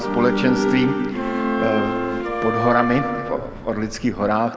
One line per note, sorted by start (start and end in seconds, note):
0.00 1.14 G3
0.00 1.13 D4
0.00 1.12 G4
0.00 1.11 A#4
1.12 2.22 A3
1.12 2.24 C4
1.12 3.34 F4
1.12 2.24 C5
2.22 3.33 A#3
2.22 3.36 A#3
2.22 3.35 D5